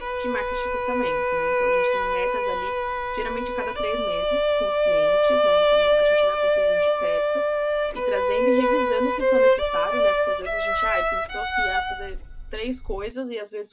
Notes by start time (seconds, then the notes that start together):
0.00 B4
3.75 D5
7.95 B4
9.19 C5
9.58 D5
10.45 E5
11.28 F#5